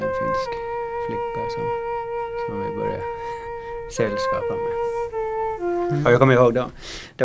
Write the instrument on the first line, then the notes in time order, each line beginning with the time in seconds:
flute
0.00 C5
0.45 A#4
3.96 C5
4.39 A#4
5.11 A4
5.57 F4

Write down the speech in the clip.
en finsk flicka som, som vi började sällskapa med. Mm. Jag kommer ihåg då, det